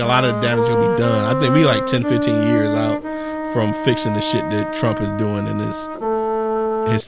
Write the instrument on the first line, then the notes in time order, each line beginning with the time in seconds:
bassoon
0.02 G#3
0.50 A#3
1.00 C4
2.00 D4
3.03 D#4
6.00 A3